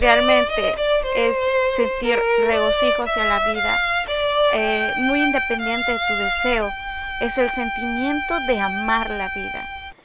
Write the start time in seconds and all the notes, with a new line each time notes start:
0.01 D5
0.49 D#5
0.77 D5
1.02 C5
2.02 A#4
2.51 D5
3.05 E5
3.55 F5
4.07 D5
4.57 G5
5.58 F5
6.61 G5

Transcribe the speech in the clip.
realmente es sentir regocijo hacia la vida, eh, muy independiente de tu deseo, es el sentimiento de amar la vida,